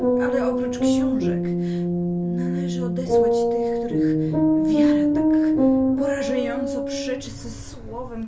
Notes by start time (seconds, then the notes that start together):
0.00 B3
0.79 C4
1.20 F3
3.08 A#3
3.89 D#3
4.32 D#4
4.73 D4
5.15 D#4
5.57 C4
5.96 C#4